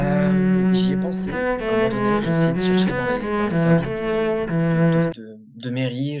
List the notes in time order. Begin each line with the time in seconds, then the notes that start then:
0.00 F#3
1.31 B3
1.59 A3
1.91 G#3
2.24 E3
2.55 F#3
2.89 B3
3.20 G#3
3.51 E3
3.84 A3
4.48 E3